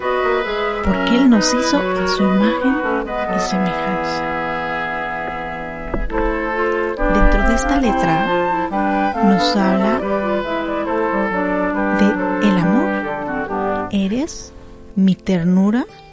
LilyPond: <<
  \new Staff \with { instrumentName = "flute" } { \time 4/4 \tempo 4 = 138 dis''4 e''2 dis''4 | cis''4 dis''8 cis''8 b'4 dis''4 | e''1~ | e''2 c''2 |
d''4 e''8 f''8 g''4 a''4 | g''4 f''4 e''4 d''4 | e''8 d''8 c''4 d''4 b'4 | c''4 b'4 a'4 g'4 | }
  \new Staff \with { instrumentName = "oboe" } { \time 4/4 b'2 ais'4 b'4~ | b'8 ais'8 b'4 fis'4 b'8 a'8 | gis'1~ | gis'2 a'2 |
g'2 c''2 | b'4 a'4 g'8 a'8 b'4~ | b'4 a'2 g'4 | a'4 g'4. fis'8 d'4 | }
  \new Staff \with { instrumentName = "clarinet" } { \time 4/4 fis'4 gis'4 cis'4 dis'8 e'8 | fis'4. e'8 dis'8 cis'8 b4~ | b1~ | b2 e'4 f'4 |
d'4 c'8 d'8 e'4 f'8 e'8 | d'4 c'8 d'8 e'8 fis'8 g'8 f'8 | e'2 d'2~ | d'2~ d'8 c'8 b4 | }
  \new Staff \with { instrumentName = "bassoon" } { \time 4/4 b8 ais8 gis4 fis4 b4 | fis4 b4. a8 gis8 fis8 | e1~ | e2 a2 |
b4 c'4 c4 f4 | g4 a8 b8 c'4 g4 | gis4 a8 g8 fis4 g4 | fis4 g4 d4 g,4 | }
>>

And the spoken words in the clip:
Porque Él nos hizo a su imagen y semejanza. Dentro de esta letra nos habla de el amor. Eres mi ternura,